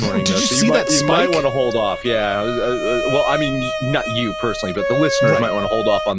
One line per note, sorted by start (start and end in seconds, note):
0.02 2.05 C#5
2.05 4.77 D#5
4.78 5.43 C#5
5.43 6.11 D#5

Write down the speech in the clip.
morning. Did though, you so see you that? Might, you might want to hold off. Yeah. Uh, uh, well, I mean, not you personally, but the listeners right. might want to hold off on